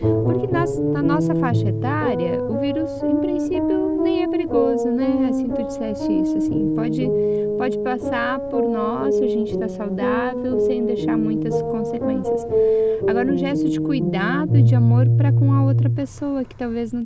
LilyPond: \new Staff \with { instrumentName = "tuba" } { \time 4/4 \tempo 4 = 120 a,8 b,8 cis8 d8 e4 a,4 | b4 cis'4 d'4 dis'4 | e'4 ais4 c'4 cis'4 | dis'4 dis4 gis2 |
cis'4 ais4 gis4 fis4 | b4 gis4 dis4 ais4 | c'8 ais8 a4 g8 f8 dis4 | f4 ais,2. | }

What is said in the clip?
porque nas, na nossa faixa etária o vírus, em princípio, nem é perigoso, né? Assim, tu disseste isso, assim, pode, pode passar por nós a gente está saudável, sem deixar muitas consequências. Agora, um gesto de cuidado e de amor para com a outra pessoa que talvez não